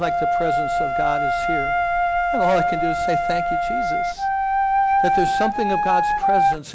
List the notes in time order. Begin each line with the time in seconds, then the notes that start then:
0.00 F5
4.16 G5
5.50 G#5
6.20 G5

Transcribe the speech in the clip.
like the presence of God is here. And all I can do is say, Thank you, Jesus. That there's something of God's presence,